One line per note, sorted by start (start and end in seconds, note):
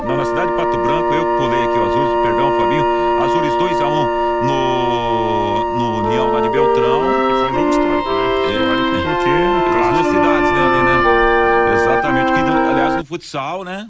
0.00 6.00 A#3
0.00 6.51 F4
0.00 7.00 D5
0.00 9.04 A#5
6.01 6.51 A3
6.51 6.99 A#3
6.51 7.51 G4
6.99 7.49 C4
6.99 7.51 E5
7.51 8.03 D4
7.51 8.01 F4
7.51 10.02 C5
8.04 8.52 E4
8.04 8.53 G4
8.52 9.02 C4
8.52 9.03 E4
9.04 9.52 F4
9.04 12.03 F4
9.04 11.03 A5
9.52 10.02 E4
10.02 10.52 D4
10.02 12.03 D5
10.55 11.03 C4
11.03 12.03 A#3
11.03 13.01 G5
12.03 13.01 C4
12.03 13.01 E4
12.03 12.52 C5
12.52 13.01 A#4